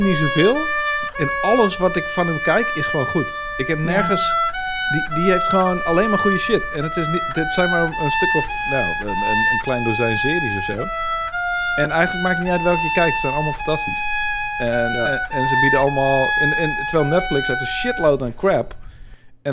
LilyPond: \new Staff \with { instrumentName = "oboe" } { \time 4/4 \tempo 4 = 106 cis''4 d''4 cis''4 d''4~ | d''2. e''4 | fis''4 e''4 d''2 | e''4 fis''4 a''4 gis''4 |
a''4 gis''2 e''4 | f''4 fis''4 a''2 | gis''2 fis''4 a''4 | gis''2 fis''2 | }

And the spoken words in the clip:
niet zoveel. En alles wat ik van hem kijk is gewoon goed. Ik heb Ja. Die, die heeft gewoon alleen maar goede shit. En het is niet... Dit zijn maar een stuk of... Nou, een, een, een klein dozijn series of zo. En eigenlijk maakt het niet uit welke je kijkt. Ze zijn allemaal fantastisch. En, Ja. en, en ze bieden allemaal... En, en, terwijl Netflix heeft een shitload aan crap. En